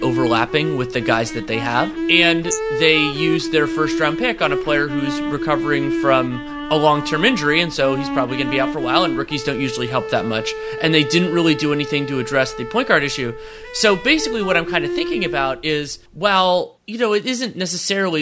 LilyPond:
\new Staff \with { instrumentName = "viola" } { \time 4/4 \tempo 4 = 123 e'4 fis'4 e'8 dis'8 cis'8 dis'8 | e'4 a'4 gis'8 fis'8 e'4~ | e'4 fis'8 e'8 d'4 e'4~ | e'4 d'2. |
cis'4 d'4 e'4 a'4~ | a'1~ | a'1 | b'4 a'8 g'8 f'2 | }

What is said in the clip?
overlapping with the guys that they have. And they used their first round pick on a player who's recovering from a long term injury, and so he's probably going to be out for a while, and rookies don't usually help that much. And they didn't really do anything to address the point guard issue. So basically, what I'm kind of thinking about is, well, you know, it isn't necessarily,